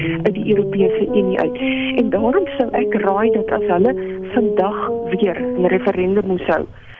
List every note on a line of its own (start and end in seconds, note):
0.00 0.24 E3
0.24 0.51 F#3
0.52 0.78 G3
0.78 1.05 A3
1.07 1.59 B3
1.59 2.13 C4
2.17 2.71 C#4
2.71 3.20 G#3
3.20 3.47 A3
3.48 3.75 G#3
3.78 4.31 F#3
4.31 4.85 G#3
4.85 5.37 A#3
5.37 5.91 B3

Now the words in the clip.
uit die Europese Unie uit. En daarom sou ek raai dat as hulle vandag weer 'n referendum moes hou